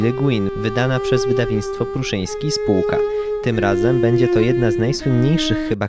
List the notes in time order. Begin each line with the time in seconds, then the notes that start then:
0.00 G4
2.24 G#4
3.51 F4
5.00 D#4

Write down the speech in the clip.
Le Guin, wydana przez wydawnictwo Pruszyński Spółka. Tym razem będzie to jedna z najsłynniejszych chyba